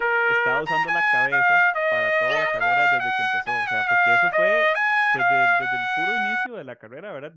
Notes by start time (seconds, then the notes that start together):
0.00 A#4
0.66 A#5
0.87 G#5
1.31 F5
1.74 D#5
2.60 F5
2.99 F#5
3.46 G#5
3.67 F#5
3.88 F5
4.31 D#5
4.75 G#5
5.18 F5
5.61 F#5